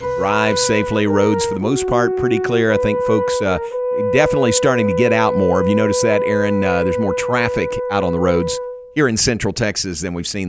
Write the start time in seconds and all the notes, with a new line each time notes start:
0.00 B4
1.05 A#4
1.61 F#4
2.66 B4
3.47 A#4
3.70 B4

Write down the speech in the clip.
Drive safely. Roads, for the most part, pretty clear. I think folks uh, definitely starting to get out more. Have you noticed that, Aaron? Uh, there's more traffic out on the roads here in Central Texas than we've seen